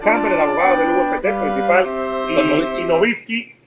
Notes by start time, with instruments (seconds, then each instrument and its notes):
0.00 bassoon D4, clarinet F4, oboe D5, flute A5
0.58 bassoon B3, clarinet D4, flute G5
1.21 bassoon G3, clarinet G4, oboe B4, flute F5
1.82 bassoon C4, oboe C5, flute E5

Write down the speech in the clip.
Campbell, el abogado del UFC principal, y, y Novitsky,